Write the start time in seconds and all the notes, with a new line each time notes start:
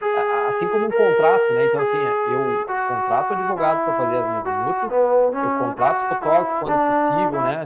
0.01 G#4
0.90 A#4
1.78 G#4
2.68 F#4
3.56 E4
4.45 F#4
4.89 B3
5.32 C#4
5.77 F#4
6.22 E4
6.68 D4
7.33 E4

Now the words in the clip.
Assim como um contrato, né? Então, assim, eu contrato advogado para fazer as minhas minutas, eu contrato fotógrafo quando possível, né?